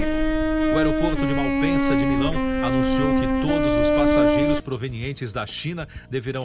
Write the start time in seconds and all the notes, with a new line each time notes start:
0.00 D#4
1.15 C#4
2.33 C4
3.47 D4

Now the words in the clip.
O aeroporto de Malpensa de Milão anunciou que todos os passageiros provenientes da China deverão